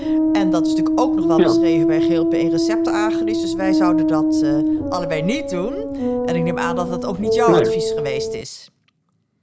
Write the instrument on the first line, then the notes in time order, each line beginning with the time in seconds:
tuba
0.00 D#4
1.20 E4
3.58 D#4
4.79 C#4
5.98 B3
7.22 A3